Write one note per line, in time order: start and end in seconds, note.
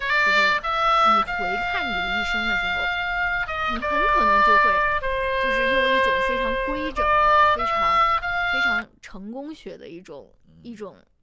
0.00 0.60 D5
0.63 1.26 E5
1.26 3.47 F5
3.47 3.78 D#5
3.81 5.01 D5
5.01 6.91 C5
6.96 7.58 D5
7.58 8.21 E5
8.21 8.82 F5